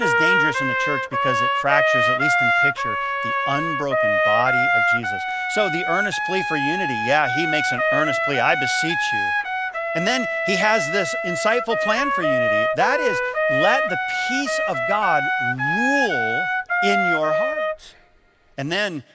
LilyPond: \new Staff \with { instrumentName = "trumpet" } { \time 4/4 \tempo 4 = 108 ais'4 c''4 cis''4 dis''4 | f''4 cis''2 dis''4 | f''4 fis''2 gis''4~ | gis''4 fis''4 dis''8 e''8 fis''4 |
gis''4 fis''8 e''2~ e''8~ | e''4 dis''8 cis''8 dis''4 b'4 | dis''4 fis''4 dis''8 e''8 fis''4 | gis''4 fis''4 f''4 dis''4 | }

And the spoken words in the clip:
is dangerous in the church because it fractures, at least in picture, the unbroken body of Jesus. So, the earnest plea for unity, yeah, he makes an earnest plea I beseech you. And then he has this insightful plan for unity that is, let the peace of God rule in your hearts. And then